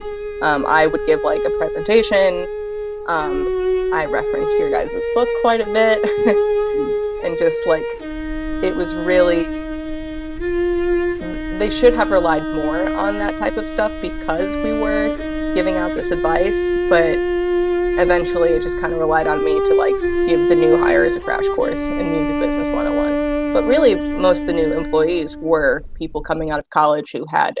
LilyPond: \new Staff \with { instrumentName = "viola" } { \time 4/4 \tempo 4 = 75 gis'1 | fis'4 gis'4 ais'4 gis'4~ | gis'4 ais'4 dis'2~ | dis'4 f'4 dis'2~ |
dis'2 d'4 dis'4 | f'1 | g'4 f'4. g'8 d'4~ | d'1 | }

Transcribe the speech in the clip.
Um, I would give like a presentation. Um, I referenced your guys' book quite a bit mm. and just like it was really they should have relied more on that type of stuff because we were giving out this advice but eventually it just kind of relied on me to like give the new hires a crash course in music business 101 but really most of the new employees were people coming out of college who had